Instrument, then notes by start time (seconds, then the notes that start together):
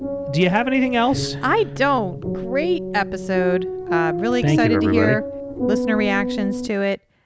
tuba
0.00 C#4
1.12 C#3
2.24 F#3
3.34 F#4
3.87 F4
4.45 D#4
5.00 C#4
5.59 B3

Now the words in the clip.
Do you have anything else? I don't. Great episode. Uh, really Thank you, excited to hear listener reactions to it.